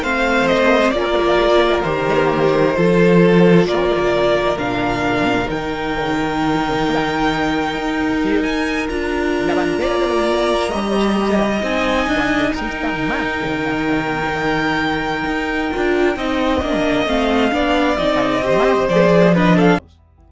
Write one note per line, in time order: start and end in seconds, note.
0.00 0.91 A3
0.00 0.94 C4
0.00 0.93 C5
0.00 0.47 F5
0.47 0.89 D#5
0.89 1.83 A#3
0.89 1.84 F4
0.89 1.80 D5
0.99 2.76 A#4
1.83 2.75 D#3
1.83 2.74 G4
1.83 3.65 C5
2.74 3.66 F3
2.74 4.56 F4
2.74 3.67 A4
3.66 4.56 A#3
3.66 9.80 A#4
3.66 4.58 D5
4.56 5.47 A#2
4.56 5.45 D4
4.56 5.49 F5
5.45 7.75 D#3
5.45 8.86 D#4
5.45 8.42 G5
7.75 8.88 D#4
8.42 8.87 G#5
8.89 9.81 D4
8.89 10.71 F4
8.89 11.62 A#5
9.80 10.73 A#3
9.80 10.70 D5
10.70 11.62 G3
10.70 11.60 G4
10.70 12.52 D#5
11.60 12.07 C4
11.60 15.69 D#4
11.60 12.55 G#5
12.07 12.52 D4
12.54 13.43 D#4
12.54 16.17 A#4
12.54 17.07 G5
13.43 15.24 D#3
15.26 15.71 D#4
15.71 16.16 D4
15.71 16.15 F4
16.15 16.61 C4
16.15 16.61 D#4
16.15 17.53 D#5
16.61 17.06 A#3
16.61 17.07 D4
17.06 17.51 A3
17.06 17.51 C4
17.06 17.97 F5
17.51 17.98 B3
17.51 17.97 D4
17.51 18.44 D5
17.97 18.88 C4
17.97 18.42 D#4
17.97 18.87 D#5
18.42 18.87 G4
18.42 19.34 C5
18.88 19.79 F3
18.88 19.35 G#4
18.88 19.34 D5
19.34 19.79 D4
19.34 19.56 B4
19.34 19.59 D#5
19.56 19.78 A4
19.56 19.79 F5